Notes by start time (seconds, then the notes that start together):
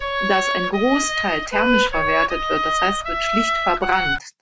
0.00 C#5
0.72 D#5
1.51 B4
1.92 C#5
2.29 D#5
3.04 E5
3.81 F#5